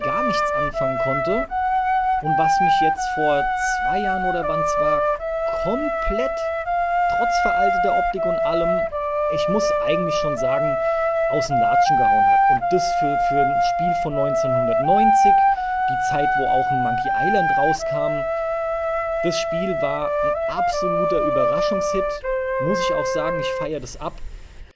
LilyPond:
\new Staff \with { instrumentName = "flute" } { \time 4/4 \tempo 4 = 81 d''4 e''4 fis''4 g''4 | fis''2 d''4 e''4~ | e''4 f''2 e''4 | d''2 e''4. f''8 |
g''4 f''2 e''4 | g''4 fis''2 g''4 | e''2. d''8 e''16 f''16 | d''2 c''2 | }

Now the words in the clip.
gar nichts anfangen konnte. Und was mich jetzt vor zwei Jahren oder wann es war, komplett, trotz veralteter Optik und allem, ich muss eigentlich schon sagen, aus den Latschen gehauen hat. Und das für, für ein Spiel von 1990, die Zeit, wo auch ein Monkey Island rauskam. Das Spiel war ein absoluter Überraschungshit. Muss ich auch sagen, ich feiere das ab.